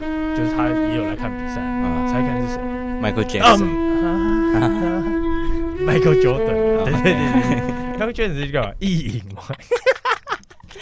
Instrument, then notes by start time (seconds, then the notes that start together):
viola
0.00 D#4
1.17 B3
3.45 E4
5.75 F#4
6.35 A3
6.90 B3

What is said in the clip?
就是他也有来看比赛啊，猜看是谁？Michael Jackson，迈克 Jordan 啦，对对对对，Michael Jordan 是干嘛？意淫嘛，